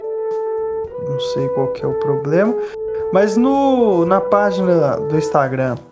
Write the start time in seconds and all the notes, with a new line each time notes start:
0.00 A4
0.90 B4
1.79 A4
2.24 G#4
2.69 A4
3.59 B4
4.94 A4